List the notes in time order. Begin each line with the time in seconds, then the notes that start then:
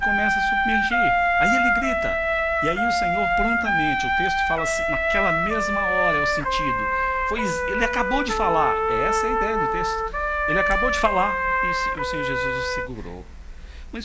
0.00 G5
0.90 F5
1.83 E5
2.76 F5
3.65 G5
4.57 E5
5.49 D5
6.44 C5
7.37 B4
8.28 A4
10.12 D5
11.04 C5
11.97 B4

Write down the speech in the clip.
começa a submergir. Aí ele grita. E aí o Senhor prontamente, o texto fala assim, naquela mesma hora é o sentido. Foi, ele acabou de falar. Essa é a ideia do texto. Ele acabou de falar e o Senhor Jesus o segurou. Mas